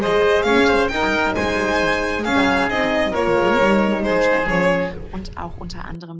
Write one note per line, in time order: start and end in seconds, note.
0.00 0.44 G#3
0.00 0.89 G#4
0.00 0.45 C5
0.00 0.42 D#5
0.42 0.89 C#4
0.42 0.67 C#5
0.42 0.87 F5
0.67 0.89 C5
0.88 2.23 D#4
0.88 1.35 D#4
0.88 1.35 A#4
0.88 1.33 G5
1.35 2.26 G#3
1.35 2.23 C5
1.35 2.24 G#5
2.23 2.69 C#4
2.23 2.70 C#4
2.23 3.11 G#4
2.23 2.68 F5
2.69 3.14 C4
2.69 3.12 D#4
2.69 3.14 D#5
3.11 3.36 A#3
3.11 3.57 F4
3.11 4.01 A#4
3.11 4.03 C#5
3.36 3.58 G#3
3.57 4.03 G3
3.57 4.46 D#4
4.03 4.46 G#3
4.03 4.95 G#4
4.03 4.48 C5
4.46 4.91 F3
4.46 4.94 C#4
4.46 4.93 C#5